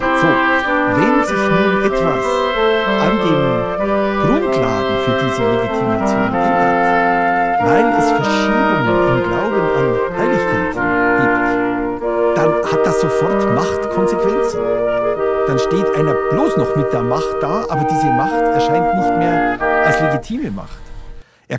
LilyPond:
<<
  \new Staff \with { instrumentName = "flute" } { \time 4/4 \tempo 4 = 95 c''4 d''2 e''4~ | e''4 d''2 e''4~ | e''2 f''2~ | f''4 dis''4 d''8 c''4.~ |
c''4 ais'2 d''4 | dis''2. d''4 | dis''1 | g''4 f''2 dis''4 | }
  \new Staff \with { instrumentName = "oboe" } { \time 4/4 g'4. a'8 b'4 c''4~ | c''2 b'4 c''4~ | c''4. ais'8 a'2 | ais'1 |
a'4 f'2 ais'4~ | ais'1~ | ais'1~ | ais'2~ ais'8 gis'8 g'4 | }
  \new Staff \with { instrumentName = "clarinet" } { \time 4/4 e'4 d'4 g'2 | a'2 g'2~ | g'4 c'2. | d'4 dis'4 f'4 g'4 |
f'8 dis'8 d'2 f'4 | g'2 f'8 g'8 gis'8 ais'16 gis'16 | g'1 | dis'2 d'4 ais4 | }
  \new Staff \with { instrumentName = "bassoon" } { \time 4/4 c'4 b4 g4 c'8 b8 | a8 g8 f4 g4 c4 | c'8 ais8 a8 g8 f2 | ais8 a8 g4 f4 dis4 |
f4 ais,2 ais4 | dis4 g8 gis8 ais4 ais,4 | dis1~ | dis4 ais4 ais,4 dis4 | }
>>